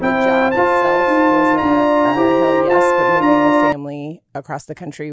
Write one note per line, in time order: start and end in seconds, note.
0.00 0.54 C4
0.00 0.54 E4
0.00 1.62 C5
0.00 0.51 G5
0.51 2.16 F4
0.51 1.06 F4
0.51 1.57 A5
1.06 1.60 D#4
1.57 2.15 D4
1.57 2.15 D5
1.57 2.64 A#5
2.15 2.66 E4
2.15 2.69 G4
2.15 3.22 C5
2.66 3.19 F4
2.66 3.72 F4
2.66 3.21 A5
3.19 3.72 D4
3.19 3.72 D5
3.19 3.72 A#5